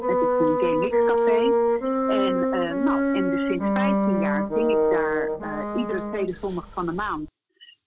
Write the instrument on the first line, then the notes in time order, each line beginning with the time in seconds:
bassoon
0.00 B3
0.90 A#3
1.80 C4
2.67 C#4
3.59 G3
4.49 D#3
5.39 G#3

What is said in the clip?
Het is een gay mix café. En, nou, en dus sinds 15 jaar zing ik daar iedere tweede zondag van de maand.